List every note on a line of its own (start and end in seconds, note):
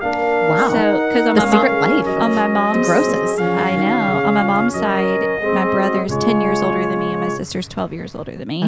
0.00 0.69 A#3
0.00 0.70 D4
0.00 2.72 A#4
0.00 0.67 F5
0.68 1.36 D#4
0.68 1.37 D#4
0.68 1.35 F#5
1.36 1.69 A#3
1.36 2.69 C#4
1.36 2.03 F5
1.69 2.03 G#3
2.04 3.38 F#3
2.04 3.37 D#5
2.69 3.37 C4
2.69 3.71 G#4
3.37 3.72 F3
3.37 5.40 C#4
3.37 4.72 F5
3.71 4.06 D#3
3.71 4.04 F#4
4.06 4.73 C#3
4.06 4.39 G#4
4.39 4.73 F4
4.73 5.40 F#3
4.73 5.43 A#4
4.73 6.07 D#5
5.40 6.07 G#3
5.40 6.06 C4
5.40 5.74 G#4
5.74 6.08 F#4
6.06 7.43 C#3
6.06 7.41 G#3
6.06 7.43 F4
6.06 7.44 C#5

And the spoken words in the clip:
Wow. So, because on the my mom, secret life. on of my the mom's grosses. I know. On my mom's side, my brother's 10 years older than me and my sister's 12 years older than me.